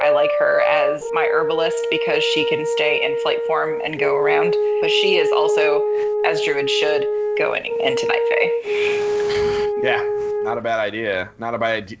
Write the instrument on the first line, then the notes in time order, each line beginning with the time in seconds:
horn
0.00 D5
1.01 A#4
3.95 G#4
7.67 A#4
8.65 G#4